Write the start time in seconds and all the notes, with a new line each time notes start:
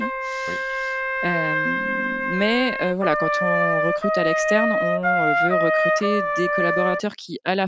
0.00 C5
3.00 D5
4.01 D#5
5.03 F5
5.50 D#5
6.01 D5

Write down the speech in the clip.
Hein. Oui mais voilà, quand on recrute à l'externe, on veut recruter des collaborateurs qui à la